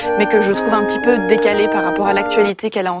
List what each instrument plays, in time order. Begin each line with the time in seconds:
0.00 tuba A#3, trombone D4, horn A#4, clarinet G5
0.50 tuba C4, trombone D#4, horn G#4, clarinet G#5
1.01 trombone A#3, tuba D4, horn A#4
1.50 trombone D#4, tuba D#4, clarinet G5
2.01 tuba A#3, trombone D4, clarinet F5
2.25 horn G#4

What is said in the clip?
mais que je trouve un petit peu décalé par rapport à l'actualité qu'elle a en